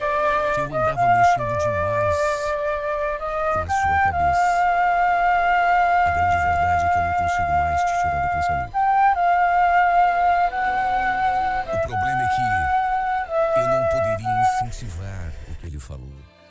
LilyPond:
\new Staff \with { instrumentName = "flute" } { \time 4/4 \tempo 4 = 131 d''4. dis''8 f''4 d''4~ | d''2. dis''4 | g''4 f''2.~ | f''1~ |
f''2. g''4 | f''2. fis''4~ | fis''4. e''8 fis''2~ | fis''4 e''2 fis''4 | }